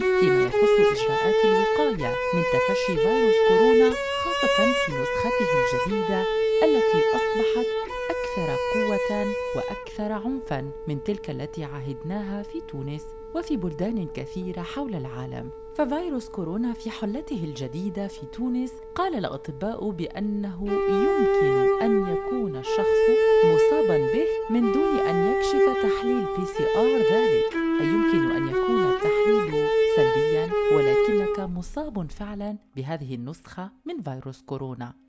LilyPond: \new Staff \with { instrumentName = "violin" } { \time 4/4 \tempo 4 = 61 fis'8 gis'8 a'4 b'4 a'4 | cis''4 b'4 a'2 | b'2 a'2~ | a'1~ |
a'1~ | a'4 g'2 a'4~ | a'4 g'2 a'4 | e'4 fis'8 gis'8 a'4 gis'4 | }